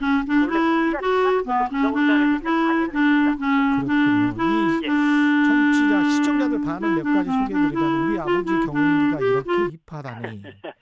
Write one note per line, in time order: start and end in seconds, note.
0.00 0.24 C#4
0.27 0.48 D4
0.48 0.96 E4
0.99 1.44 F#4
1.44 1.68 B3
1.70 1.92 C#4
1.92 2.40 D4
2.42 2.91 E4
2.91 3.37 D4
3.37 3.85 C#4
3.85 4.33 D4
4.35 4.84 E4
4.84 6.77 D4
6.78 7.01 E4
7.01 7.24 D4
7.24 7.48 C4
7.50 7.71 D4
7.71 8.20 E4
8.24 8.43 F4
8.43 8.67 E4
8.71 9.17 D4
9.17 9.42 G4
9.45 9.69 F4